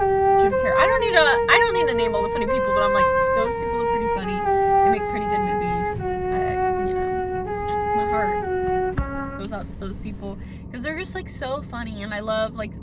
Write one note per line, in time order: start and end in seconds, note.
0.00 0.50 G4
0.51 0.99 C5
0.99 2.47 A#4
2.47 3.44 C5
3.44 4.19 A#4
4.22 4.45 G#4
4.45 4.95 G4
4.95 5.94 G#4
5.98 7.45 F#4
7.45 8.41 G#4
8.41 8.91 F#4
8.94 9.44 C#4